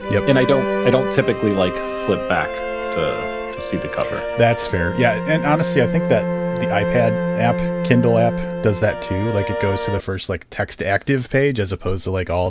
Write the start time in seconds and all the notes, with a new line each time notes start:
0.00 G3 G4 B4 D5
1.18 C4 C5 D#5
2.34 A3 F4 F5
3.55 A#3 D5
4.14 A#4
4.69 F3 C5
5.89 A4
8.83 A#3 A#4 D5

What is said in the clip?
Yep. And I don't I don't typically like flip back to to see the cover. That's fair. Yeah, and honestly, I think that the iPad app, Kindle app does that too. Like it goes to the first like text active page as opposed to like all